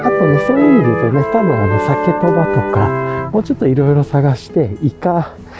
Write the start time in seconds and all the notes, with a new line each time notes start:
0.00 G3 G4 B4 D5
0.56 E3 G#4 E5
0.83 D5
1.13 A3 E4 A4 C5
1.38 G3
1.67 F#3 D4
2.21 G3 G4 B4
2.74 C3 E4 C5